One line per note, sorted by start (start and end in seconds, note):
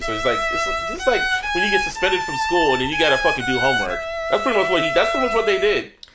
0.01 0.98 E5
0.99 1.42 F#5
1.42 1.90 G#5
1.94 2.91 A5
2.91 3.39 G#5
3.39 3.87 F#5
3.89 5.82 E5